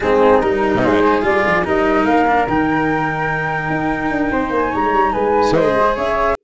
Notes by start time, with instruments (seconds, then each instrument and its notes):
0.00 tuba G#3, cello C4, flute D#4 G#4
0.41 tuba G3, cello D#4, flute A#4
0.82 tuba G#3, flute G#4 C5
1.22 tuba G3, cello F4, flute D5
1.45 tuba F3
1.64 tuba G3, cello D#4, flute A#4 D#5
2.04 tuba A#3, flute F5
2.27 cello D4
2.47 tuba D#3, cello D#4, flute G5
3.69 tuba D#4
4.10 tuba D4
4.31 tuba C4, flute C5
4.49 tuba A#3, flute G#5
4.70 tuba G#3, flute C#5 A#5
4.92 tuba G3
5.12 tuba G#3, flute B4 G#5
5.53 cello G#4, flute C5 D#5
5.95 tuba C#4, flute C#5 E5